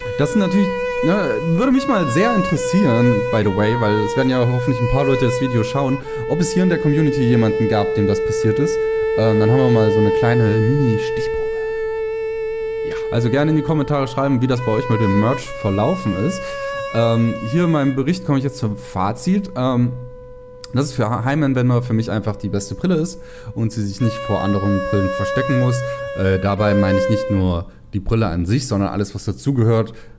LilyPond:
\new Staff \with { instrumentName = "violin" } { \time 4/4 \tempo 4 = 70 b'2 cis''4 b'4 | ais'4 b'2 a'4~ | a'1~ | a'1~ |
a'4 b'4 cis''2~ | cis''4 b'2.~ | b'1 | cis''2. c''4 | }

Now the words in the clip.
Das sind natürlich, ne, würde mich mal sehr interessieren, by the way, weil es werden ja hoffentlich ein paar Leute das Video schauen, ob es hier in der Community jemanden gab, dem das passiert ist. Ähm, dann haben wir mal so eine kleine Mini-Stichprobe. Ja. Also gerne in die Kommentare schreiben, wie das bei euch mit dem Merch verlaufen ist. Ähm, hier in meinem Bericht komme ich jetzt zum Fazit. Ähm, dass es für Heimanwender für mich einfach die beste Brille ist und sie sich nicht vor anderen Brillen verstecken muss. Äh, dabei meine ich nicht nur die Brille an sich, sondern alles, was dazugehört.